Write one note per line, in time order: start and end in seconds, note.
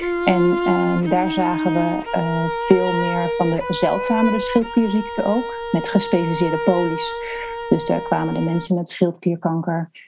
0.00 1.02 F4
1.04 2.04 D#4
2.04 3.57 A#4
3.59 4.61 B4
4.61 8.67 A#4